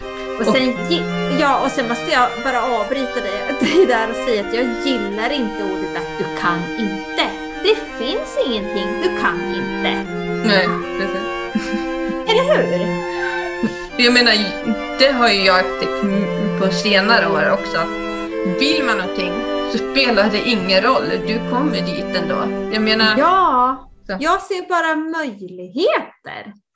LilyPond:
<<
  \new Staff \with { instrumentName = "violin" } { \time 4/4 \tempo 4 = 82 dis''4 f''4 g''4 f''4 | g''4 dis''4 f''4 g''4~ | g''2.~ g''8. gis''16~ | gis''8. g''4 f''4 g''4~ g''16~ |
g''8. a''2~ a''16 g''4 | f''4 e''4 d''2 | e''4 c''4 d''4 e''4~ | e''4 d''2 e''4 | }
  \new Staff \with { instrumentName = "violin" } { \time 4/4 c''4. d''8 dis''4 d''4~ | d''4 c''4 ais'2~ | ais'2~ ais'8. c''4~ c''16~ | c''8. ais'4 gis'4 cis''4 c''16~ |
c''2. d''4~ | d''4 c''2 b'4~ | b'4 a'4 g'2 | a'2 g'2 | }
  \new Staff \with { instrumentName = "viola" } { \time 4/4 g'4 gis'4 ais'2 | g'2 f'4 dis'4~ | dis'2.~ dis'8. f'16~ | f'4~ f'16 e'8 f'2 e'16~ |
e'8. f'2~ f'16 d'4~ | d'4 g'4 a'4 g'4 | e'2 d'4 c'4~ | c'2 b4 g4 | }
  \new Staff \with { instrumentName = "cello" } { \time 4/4 c'4 f4 dis4 ais4 | b4 c'4 d'4 dis'4 | dis4 dis'4~ dis'16 d'8 c'8 ais8 gis16~ | gis8. g4 f4 c'8 ais8 c'16~ |
c'8. f4 f'4~ f'16 b4~ | b4 c'4 f4 g4 | gis4 a4 b4 c'4 | a4 f4 g4 c4 | }
>>